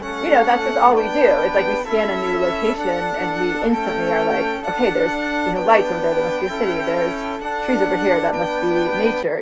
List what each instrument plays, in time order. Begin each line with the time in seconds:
0.00 cello A3, trombone C#4, flute A4, violin F#5
0.91 cello B3, trombone D4, flute B4, violin G5
1.84 cello C#4, trombone E4, flute A4, violin E5
2.76 trombone D4, cello D4, violin F#5
3.69 trombone A3, cello C#4, violin G5
4.61 trombone D4, cello D4, violin F#5
5.55 cello B3, flute B4, violin G5
6.48 cello C#4, trombone E4, flute A4
7.39 cello D4, trombone D4, violin F#5
8.31 cello B3, flute B4, violin G5